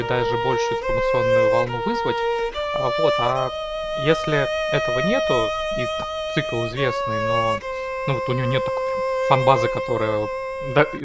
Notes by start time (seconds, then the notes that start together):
0.00 A#4
0.81 C5
1.67 A#4
2.54 D5
3.35 D#5
6.76 C#5
7.61 C5